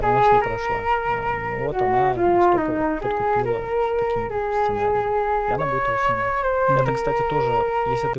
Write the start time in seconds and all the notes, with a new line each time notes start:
0.02 G#4
0.41 A#4
1.70 F#4
2.16 F4
2.57 D#4
3.01 G#4
3.44 A#4
4.30 G#4
5.58 C#5
6.43 C5
6.85 A#4